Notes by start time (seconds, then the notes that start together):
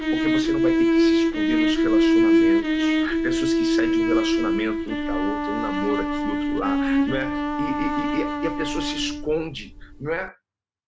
0.00 D#4
0.45 E4
1.33 D#4
1.76 E4
2.62 D#4
3.10 E4
4.89 D4
6.62 C#4
7.06 D4